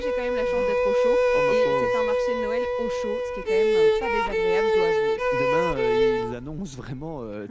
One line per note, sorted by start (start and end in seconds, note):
0.00 3.45 B4
3.45 4.01 A4
4.01 4.30 A#4
4.31 5.17 A4
5.17 5.75 B4
5.75 6.33 A4